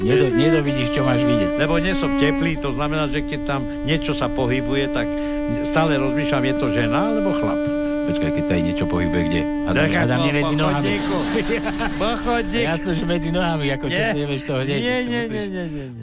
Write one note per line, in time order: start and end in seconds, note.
0.00 0.30 F#4
0.30 0.62 E4
0.66 1.89 D4
1.89 2.52 C#4
2.54 15.80 D4